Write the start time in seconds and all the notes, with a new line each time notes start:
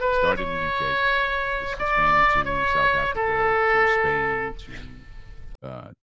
0.00 B4
0.36 C#5
1.79 D5
2.45 C#5
3.15 A4